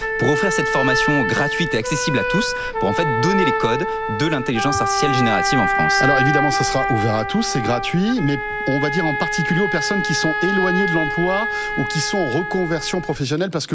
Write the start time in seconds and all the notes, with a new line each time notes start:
0.00 A4
1.83 B4
2.73 A4
4.52 G4
8.16 G#4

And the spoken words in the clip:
pour offrir cette formation gratuite et accessible à tous, pour en fait donner les codes de l'intelligence artificielle générative en France. Alors évidemment, ça sera ouvert à tous, c'est gratuit, mais on va dire en particulier aux personnes qui sont éloignées de l'emploi ou qui sont en reconversion professionnelle, parce que